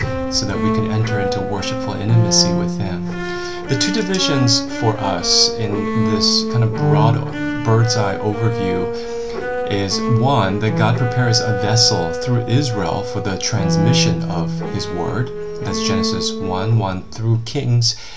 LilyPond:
\new Staff \with { instrumentName = "double bass" } { \time 4/4 \tempo 4 = 115 c'4 a4 b4 c'4 | f2 f'4 d'4 | cis'4 d'8 c'8 ais4 a4~ | a4 d4 d'4 b4 |
ais2 b4 a4 | gis8 e8 b2.~ | b2 e2 | gis2 a2 | }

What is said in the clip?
so that we can enter into worshipful intimacy with Him. The two divisions for us in this kind of broad bird's eye overview is one, that God prepares a vessel through Israel for the transmission of His word. That's Genesis 1 1 through Kings